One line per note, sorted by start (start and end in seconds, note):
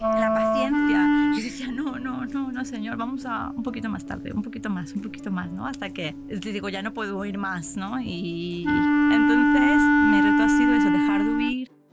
0.00 0.69 A3
0.69 1.39 D4
1.39 8.62 C#4
8.63 11.52 D4